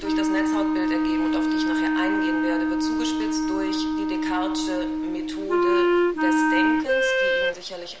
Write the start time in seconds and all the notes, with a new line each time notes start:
0.00 D#4
5.48 F4
6.14 D#4
6.85 C5